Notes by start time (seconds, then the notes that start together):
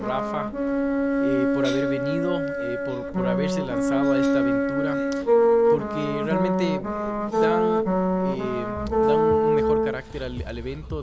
0.00 G#3
0.51 C#4
3.13 F#3
3.69 C#4
5.25 A#3
5.77 G#3
6.28 F#3
6.83 G#3
7.30 A3
7.84 F#3
8.37 G#3
8.89 A3